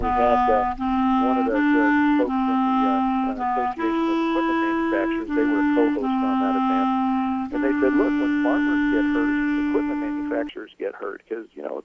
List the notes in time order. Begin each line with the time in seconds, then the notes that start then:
0.01 B3
0.77 C4
1.51 D4
2.26 C4
3.36 B3
3.76 E4
5.26 D4
5.99 C4
7.50 D4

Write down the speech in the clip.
We had uh, one of the, the folks from the uh, uh, Association of Equipment Manufacturers. They were a co-host on that event, and they said, "Look, when farmers get hurt, equipment manufacturers get hurt because you know